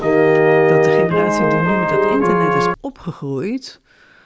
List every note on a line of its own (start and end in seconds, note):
0.00 1.10 D#3
0.00 1.10 A#3
0.00 1.09 G4
0.00 1.10 D#5
1.09 1.64 G#3
1.09 1.38 G#3
1.09 1.64 D#4
1.09 2.20 C5
1.38 1.65 A#3
1.64 1.91 G#3
1.64 2.19 D#4
1.64 2.74 G#4
1.91 2.19 G3
2.20 2.74 F3
2.20 2.74 F4
2.20 2.74 C#5